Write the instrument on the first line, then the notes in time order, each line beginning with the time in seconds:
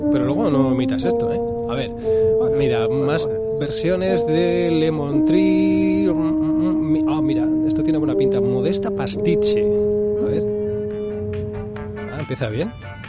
tuba
0.00 D4
0.50 C4
1.01 A#3
2.02 A3
4.07 A#3
5.11 D#4
8.11 G3
9.15 G#3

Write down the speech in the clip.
Pero luego no imitas esto, ¿eh? A ver, Bueno, mira, bueno, más bueno. versiones de Lemon Tree. mm, mm, mm, Ah, mira, esto tiene buena pinta. Modesta Pastiche. A ver. Ah, empieza bien.